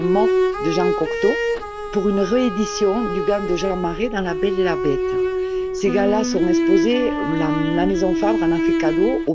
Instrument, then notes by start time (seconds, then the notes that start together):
viola
0.00 F#4
0.53 G#4
1.05 A#4
1.59 G#4
4.26 F#4
5.85 B3
6.37 E4
6.90 D4
7.93 E4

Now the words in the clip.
mort de Jean Cocteau, pour une réédition du gant de Jean Marais dans La Belle et la Bête. Ces gants-là sont exposés, la, la Maison Fabre en a fait cadeau au